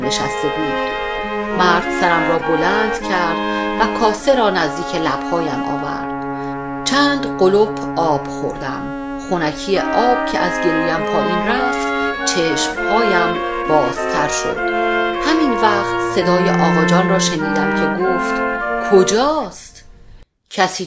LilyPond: <<
  \new Staff \with { instrumentName = "trumpet" } { \time 4/4 \tempo 4 = 100 dis''2. f''4 | g''4 gis''2 f''4~ | f''1~ | f''1~ |
f''16 dis''2. f''8.~ | f''16 fis''4 f''4 cis''4 dis''8.~ | dis''16 f''4 cis''4.~ cis''16 c''4~ | c''4 ais'4 c''4 d''4 | }
  \new Staff \with { instrumentName = "oboe" } { \time 4/4 c''2~ c''8 ais'8 gis'4 | ais'4 c''2 gis'4~ | gis'1~ | gis'1~ |
gis'16 g'4 gis'4 c''4 cis''8.~ | cis''4~ cis''16 c''4. ais'8 a'8 ais'16~ | ais'16 c''4. ais'4~ ais'16 a'4~ | a'4 g'4 f'2 | }
  \new Staff \with { instrumentName = "saxophone" } { \time 4/4 gis'2~ gis'8 fis'8 f'8 dis'8 | cis'4 dis'2 cis'4~ | cis'1~ | cis'1~ |
cis'16 dis'2 gis'4.~ gis'16~ | gis'16 cis'8 dis'8 f'2 fis'8.~ | fis'16 f'2.~ f'8.~ | f'4 d'8 dis'8 c'4 ais4 | }
  \new Staff \with { instrumentName = "cello" } { \time 4/4 gis8 ais8 c'8 ais8 gis4 cis'8 c'8 | ais4 gis2 cis'4~ | cis'2 cis2~ | cis2~ cis16 cis'4.~ cis'16~ |
cis'4~ cis'16 c'4 gis4 cis'8.~ | cis'16 ais4 a4 ais8 cis'8 c'8 ais16~ | ais16 a4 ais8. ais,4 f4~ | f4 g4 a4 ais4 | }
>>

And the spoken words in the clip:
نشسته بود. مرد سرم را بلند کرد و کاسه را نزدیک لبهایم آورد. چند قلوب آب خوردم. خونکی آب که از گلویم پایین رفت چشمهایم بازتر شد. همین وقت صدای آقاجان را شنیدم که گفت کجاست؟ کسی